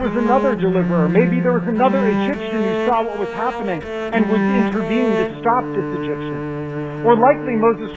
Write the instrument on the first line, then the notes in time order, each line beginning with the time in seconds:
cello
0.01 G#3
0.57 F3
1.75 G3
2.34 A3
2.93 A#3
3.83 A3
4.14 G3
4.73 A3
5.30 D3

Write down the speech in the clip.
was another deliverer. Maybe there was another Egyptian who saw what was happening and would intervene to stop this Egyptian. Or likely Moses